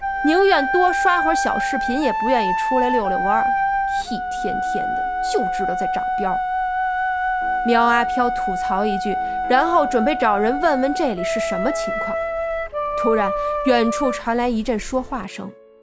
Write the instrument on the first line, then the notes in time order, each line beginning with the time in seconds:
flute
0.00 G5
2.00 A5
3.02 G5
4.04 F#5
11.16 E5
12.71 D5